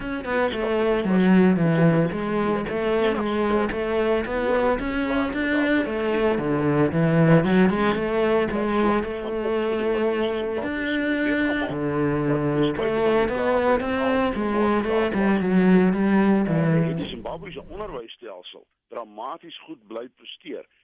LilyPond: \new Staff \with { instrumentName = "cello" } { \time 4/4 \tempo 4 = 113 cis'8 b8 a4 fis4 e4 | gis4 a4 gis4 a4 | b4 cis'4 d'4 a4 | d4 e4 fis8 gis8 a4 |
gis4 a2. | d'2 d2 | a4 b4 c'4 gis4 | a8 g8 fis4 g4 e4 | }